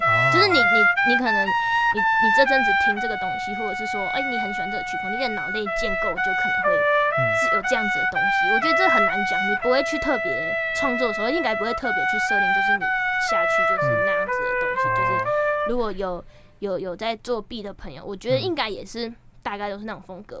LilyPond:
\new Staff \with { instrumentName = "trumpet" } { \time 4/4 \tempo 4 = 122 e''4 f''4 g''8 a''8 ais''4 | a''4 g''4 fis''2~ | fis''2.~ fis''8 e''8~ | e''8 fis''4 d''4 e''4 fis''8~ |
fis''8 g''4 e''4 fis''4 e''8~ | e''1 | fis''4 g''4 fis''4 e''4 | d''4 b'4 c''4 d''4 | }